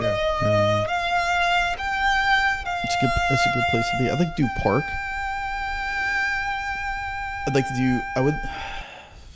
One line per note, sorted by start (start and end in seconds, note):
0.00 0.87 D#5
0.87 1.76 F5
1.78 2.64 G5
2.64 4.40 F5
4.40 8.81 G5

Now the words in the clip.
Yeah. it. Yeah, yeah. It's a good. It's a good place to be. I'd like to do park. I'd like to do. I would.